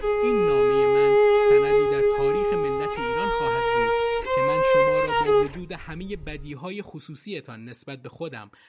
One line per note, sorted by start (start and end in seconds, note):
0.00 2.96 G#4
2.96 4.23 A#4
4.25 5.07 C5
5.07 5.25 A#4
5.25 5.46 G#4